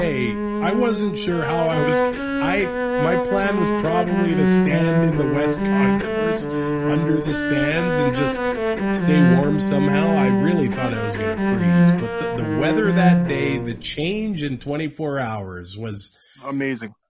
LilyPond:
\new Staff \with { instrumentName = "cello" } { \time 4/4 \tempo 4 = 140 gis2. ais4 | b4 cis'4 b2 | gis4 a8 g8 fis4 e4 | d4 g4 a4 d4~ |
d4 d'4 b4 c'8 b8 | a8 g8 f4 g2~ | g4 c'8 ais8 a8 g8 f4 | ais4 dis4 f4 ais,4 | }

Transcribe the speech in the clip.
day, I wasn't sure how I was, I, my plan was probably to stand in the West Concourse under the stands and just stay warm somehow. I really thought I was going to freeze, but the, the weather that day, the change in 24 hours was Amazing.